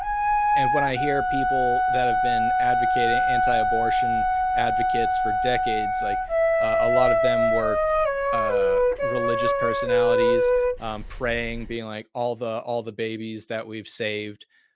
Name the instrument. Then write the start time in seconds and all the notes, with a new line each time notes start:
flute
0.00 G#5
0.93 F#5
6.28 E5
7.61 D#5
8.05 C#5
8.49 B4
8.98 C#5
9.86 B4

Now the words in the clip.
and when I hear people that have been advocating anti-abortion advocates for decades, like uh, a lot of them were uh, religious personalities, um, praying, being like all the all the babies that we've saved.